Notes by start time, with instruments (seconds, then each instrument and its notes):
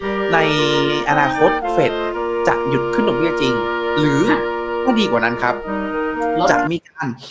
0.00 bassoon G3, clarinet G4, oboe A#4, flute D5
0.29 bassoon A3
0.55 bassoon A#3, clarinet F4
1.05 bassoon C4, clarinet D#4, oboe D#5, flute G5
1.34 bassoon A#3, oboe D5
1.61 bassoon A3, clarinet F4, oboe C5, flute F5
1.87 flute D#5
2.12 bassoon A#3, oboe A#4, flute D5
5.33 bassoon G#3
5.61 bassoon G3, clarinet D#4, flute D#5
5.91 bassoon D#3
6.13 bassoon A#3, flute F5
6.44 bassoon A#2, clarinet D4, oboe F4